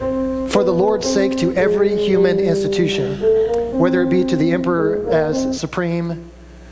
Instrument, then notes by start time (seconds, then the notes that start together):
tuba
0.00 C4
0.52 B3
1.03 C4
1.58 G#3
2.12 G3
3.21 A3
3.47 A#3
3.72 C4
4.76 G#3
5.05 A#3
5.31 C4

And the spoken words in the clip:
for the Lord's sake to every human institution, whether it be to the emperor as supreme